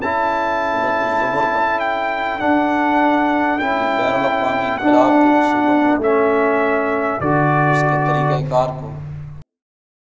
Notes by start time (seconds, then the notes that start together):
0.00 C#4 E4 A4 A5
1.79 G5
2.39 D4 F#5
3.58 C#4 E4 G5
4.77 D4 F#5
5.97 A3 C#4 E5
7.20 D3 F#4 D5